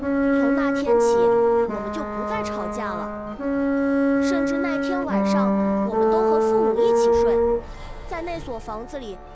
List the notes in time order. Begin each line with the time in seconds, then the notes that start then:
0.00 C#4
0.85 A#3
1.67 G#3
3.37 C#4
5.08 G3
5.90 A3
6.74 A#3